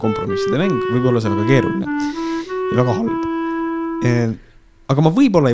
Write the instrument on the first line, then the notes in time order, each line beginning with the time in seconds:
clarinet
0.00 A4
0.26 G4
0.58 F#4
1.21 E4
1.82 D4
2.12 E4
2.45 F#4
3.02 E4